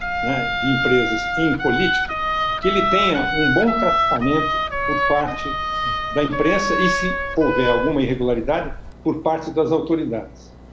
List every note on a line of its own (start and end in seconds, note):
0.00 1.58 F5
1.58 2.08 F#5
2.08 2.61 D#5
2.61 3.13 E5
3.13 3.66 F#5
3.66 4.19 E5
4.20 4.70 D#5
4.70 5.22 C#5
5.26 6.31 D#5
6.31 7.36 C#5
7.39 7.92 B4